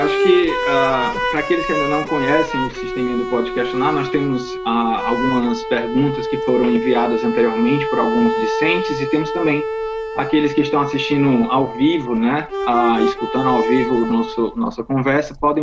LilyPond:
\new Staff \with { instrumentName = "violin" } { \time 4/4 \tempo 4 = 132 g'4 b'4 ais'8 b'8 cis''4~ | cis''8 b'4 ais'8 fis'2~ | fis'2. b'4 | a'1~ |
a'1~ | a'1~ | a'2.~ a'8 g'8 | f'8 g'8 a'2. | }